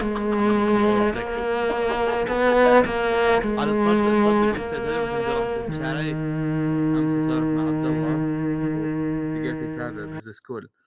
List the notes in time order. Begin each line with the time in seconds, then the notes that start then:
0.00 G#3
1.13 A#3
2.27 B3
2.85 A#3
3.42 G#3
4.55 A#3
5.68 D#3